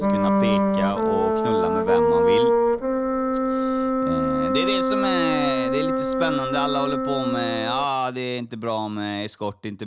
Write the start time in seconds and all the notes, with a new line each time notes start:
0.00 G3
0.94 A3
1.85 A#3
2.79 C4